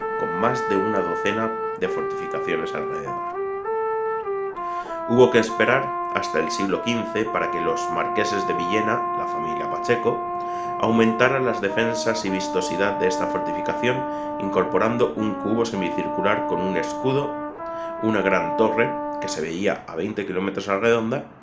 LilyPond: \new Staff \with { instrumentName = "trombone" } { \time 4/4 \tempo 4 = 99 a'2. g'4~ | g'4 f'8 g'8 a'4 g'8 f'8 | e'4 f'2 e'4 | f'1~ |
f'2.~ f'16 dis'8.~ | dis'16 d'2.~ d'8.~ | d'4 cis'4 d'2~ | d'4 e'4 d'2 | }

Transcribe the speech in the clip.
con más de una docena de fortificaciones alrededor. Hubo que esperar hasta el siglo XV para que los marqueses de Villena, la familia Pacheco, aumentaran las defensas y vistosidad de esta fortificación, incorporando un cubo semicircular con un escudo, una gran torre que se veía a 20 kilómetros a redonda